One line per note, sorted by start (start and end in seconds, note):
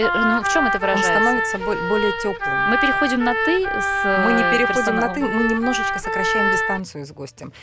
0.00 0.40 F4
0.41 0.79 G4
0.79 1.59 A4
1.59 2.39 A#4
2.39 3.19 G4
3.19 3.59 A4
3.62 5.20 G4
5.20 5.60 A4
5.61 6.01 G4
6.03 6.80 A4